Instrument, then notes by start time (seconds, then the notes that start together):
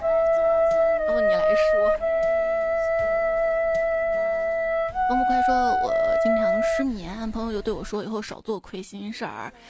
flute
0.00 E5
0.98 D#5
1.99 E5
4.91 F#5
5.86 E5